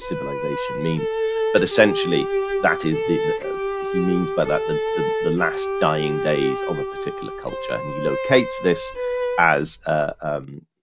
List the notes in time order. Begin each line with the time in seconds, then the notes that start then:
0.00 B4
0.96 A4
1.69 G4
2.92 A4
3.42 G4
4.44 A4
5.37 G4
7.48 C5
8.94 B4